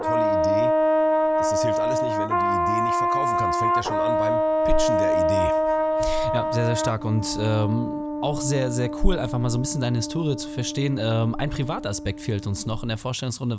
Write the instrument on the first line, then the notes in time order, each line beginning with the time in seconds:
trombone
0.00 D#4
2.29 F4
3.88 D#4
6.94 D4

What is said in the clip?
tolle Idee. Das, das hilft alles nicht, wenn du die Idee nicht verkaufen kannst. Fängt ja schon an beim Pitchen der Idee. Ja, sehr, sehr stark und ähm, auch sehr, sehr cool, einfach mal so ein bisschen deine Historie zu verstehen. Ähm, ein Privataspekt fehlt uns noch in der Vorstellungsrunde.